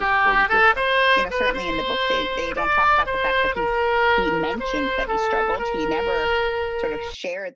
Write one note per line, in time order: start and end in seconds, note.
0.00 0.49 G4
0.49 0.74 A4
0.75 1.26 C5
1.30 1.53 B4
1.53 2.55 C5
2.56 3.05 D5
3.05 3.55 C5
3.55 4.57 A#4
4.59 5.07 C5
5.07 5.58 A4
5.58 7.11 A#4